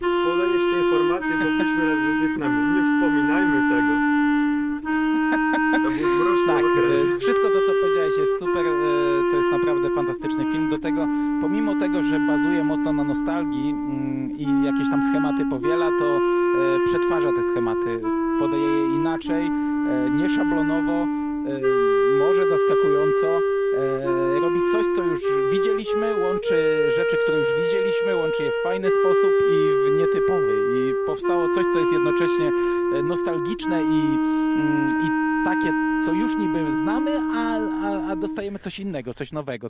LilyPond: \new Staff \with { instrumentName = "clarinet" } { \time 4/4 \tempo 4 = 50 f'4 dis'4 d'2 | dis'4 f'4 g'4 f'4~ | f'8 dis'8 d'2. | cis'4 f'2 e'4 |
d'2 g'2 | f'4 g'8 gis'8 ais'2 | g'2 f'2 | dis'1 | }